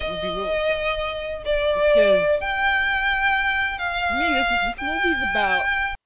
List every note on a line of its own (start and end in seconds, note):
0.00 1.43 D#5
1.45 2.40 D5
2.40 3.78 G5
3.78 4.73 F5
4.77 5.95 G5